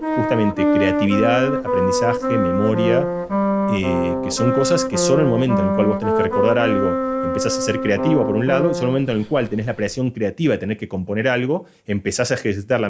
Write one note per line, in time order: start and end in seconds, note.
0.00 0.55 D#4
0.55 1.08 D4
1.08 1.63 C4
1.64 2.19 B3
2.20 2.72 C4
2.72 3.27 F3
3.29 3.80 G3
3.80 4.34 C3
4.35 4.90 C4
4.91 5.46 F3
5.47 6.01 G3
6.01 6.28 A3
6.30 6.56 B3
6.56 7.93 C4
7.94 8.45 C3
8.45 9.00 F3